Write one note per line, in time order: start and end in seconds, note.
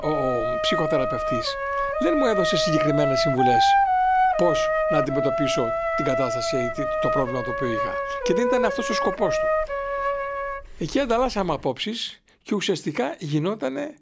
0.00 1.44 D#5
1.44 1.93 C#5
1.93 2.87 D#5
2.87 3.35 E5
3.37 3.84 G5
3.84 4.33 F#5
4.33 5.05 D#5
5.08 6.75 E5
6.75 7.23 D#5
7.24 8.21 C#5
8.21 8.67 B4
8.67 9.15 C#5
9.17 9.66 D#5
9.67 10.64 C#5